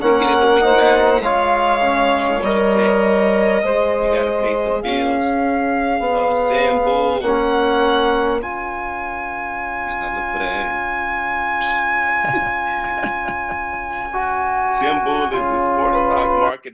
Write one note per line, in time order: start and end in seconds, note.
0.00 1.21 A#3
0.00 0.60 C#4
0.00 0.62 A#4
0.00 1.21 F#5
0.60 1.20 D#4
0.60 1.22 C5
1.21 2.41 G#3
1.21 1.81 F4
1.21 3.62 C#5
1.21 2.42 F5
1.81 2.41 C#4
2.41 3.61 G3
2.41 3.64 A#4
2.41 4.81 D#5
3.63 4.83 G#3
3.63 7.23 G#4
3.63 4.83 C5
4.81 5.99 C#4
4.81 15.91 C#5
4.81 7.20 F5
5.99 7.19 B3
7.20 8.41 A#3
7.20 8.40 C#4
7.20 8.39 F#5
8.40 15.31 C#4
8.40 14.10 F4
8.40 16.50 G#5
14.12 15.32 F#4
15.32 16.50 C#3
15.32 16.50 F4
15.91 16.50 B4